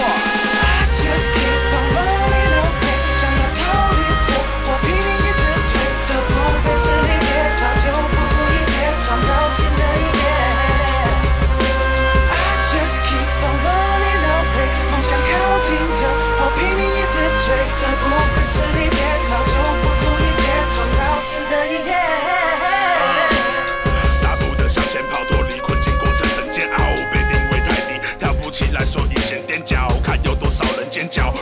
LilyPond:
\new Staff \with { instrumentName = "oboe" } { \time 4/4 \tempo 4 = 68 gis'4 ais'4. c''8 cis''4 | dis''4 cis''2 b'8 ais'8 | gis'4 cis''4 dis''4 cis''4~ | cis''4 c''4 cis''8 dis''8 cis''4~ |
cis''4 b'4 ais'4 c''4 | cis''4 c''2.~ | c''4 cis''2. | c''4 cis''4 gis'2 | }